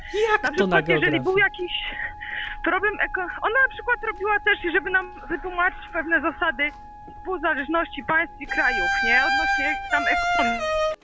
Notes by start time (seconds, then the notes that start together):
0.00 G#5
8.48 G5
9.89 F5
10.59 D#5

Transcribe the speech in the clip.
Jak Na to na przykład, jeżeli był geografii? jakiś problem, eko... ona na przykład robiła też, żeby nam wytłumaczyć pewne zasady współzależności państw i krajów, nie? Odnośnie tam ekonomii